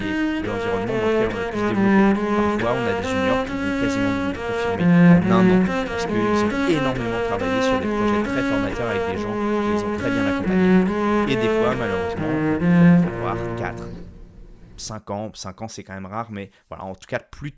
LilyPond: \new Staff \with { instrumentName = "cello" } { \time 4/4 \tempo 4 = 138 dis'4 ais4 a4 ais8 gis8 | g4 gis4 ais4 c'4 | cis'2 ais4 f4 | fis4 c'8 ais8 gis4 cis'8 c'8 |
ais4 c'4 gis4 cis'4 | ais4 gis2 cis'4 | fis4 gis4 a4 ais4 | dis4 f4 ais,2 | }